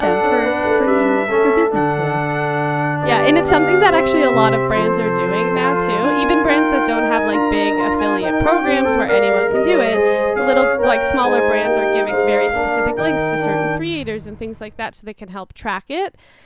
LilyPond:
<<
  \new Staff \with { instrumentName = "trumpet" } { \time 4/4 \tempo 4 = 139 fis''2 e''2 | fis''2. d''4 | f''4 e''2 c''4~ | c''2 gis''4 g''4~ |
g''8 gis''8 ais''4. gis''8 g''4~ | g''4 f''4 dis''2 | f''4 g''4 gis''4 g''4 | f''2 g''2 | }
  \new Staff \with { instrumentName = "horn" } { \time 4/4 a'4 b'2 a'4~ | a'2. g'4~ | g'2. a'4~ | a'2 ais'2~ |
ais'1 | c''4 d''4 dis''8 cis''8 c''4 | cis''2 c''4 g'4 | c''4 ais'2. | }
  \new Staff \with { instrumentName = "trombone" } { \time 4/4 d'2. cis'4 | d'1~ | d'4 c'2.~ | c'4 f'2. |
dis'4 f'8 dis'8 f'4 dis'8 f'8 | g'8 a'8 ais'2 gis'4~ | gis'4 ais'4 dis'2~ | dis'4 d'4 dis'4 d'4 | }
  \new Staff \with { instrumentName = "tuba" } { \time 4/4 d'8 cis'8 b8 a8 g4 a4 | d2. b4~ | b4 c'4 c4 f4~ | f2 d'4 dis'4~ |
dis'4 d'2 dis'4 | c'4 ais8 gis8 g4 gis4 | cis'4 ais4 gis4 ais4 | gis4 ais4 dis2 | }
>>